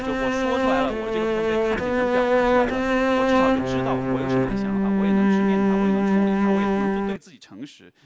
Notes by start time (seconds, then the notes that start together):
0.00 C4
0.88 A3
1.78 B3
2.69 C4
3.58 C3
4.49 G3